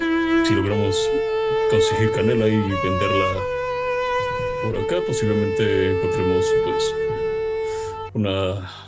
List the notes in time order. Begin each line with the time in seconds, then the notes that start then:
0.00 E4
0.70 A4
2.69 C#5
3.35 B4
4.75 A4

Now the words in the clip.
si logramos conseguir canela y venderla por acá, posiblemente encontremos pues una